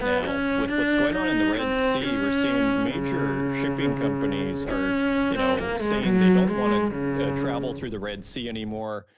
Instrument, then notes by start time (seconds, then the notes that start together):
cello
0.00 B3
0.25 C#4
0.68 D4
1.12 D#4
1.57 C4
2.03 C#4
2.89 C#3
4.70 C#4
5.36 C4
5.59 A#3
5.79 G#3
6.04 F#3
6.47 G#3
6.90 C#3